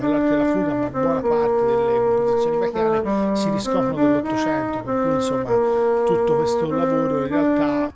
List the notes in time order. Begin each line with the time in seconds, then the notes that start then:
0.00 D4
0.93 C4
1.21 A#3
2.72 A3
3.03 G3
3.63 C4
3.95 D4
4.23 D#4
4.86 C4
5.47 A#3
6.68 C4
7.29 D4